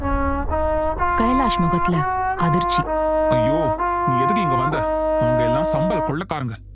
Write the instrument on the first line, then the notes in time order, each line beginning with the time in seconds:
trombone
0.00 C#4
0.50 D#4
0.98 F4
1.93 F#4
2.38 F4
2.85 D#4
3.78 F4
4.73 D#4